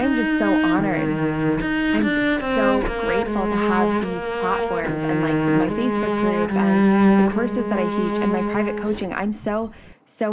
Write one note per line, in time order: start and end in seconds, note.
0.00 0.78 D#4
0.78 1.59 D#3
1.61 2.01 D#4
2.02 2.40 D4
2.40 2.80 C4
2.86 3.26 A#3
3.26 4.02 G#3
4.02 4.84 A#3
4.87 5.67 D#3
5.67 6.48 G#3
6.49 7.30 G3
7.30 8.92 G#3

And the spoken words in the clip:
am just so honored and so grateful to have these platforms and like the, my Facebook group and the courses that I teach and my private coaching. I'm so so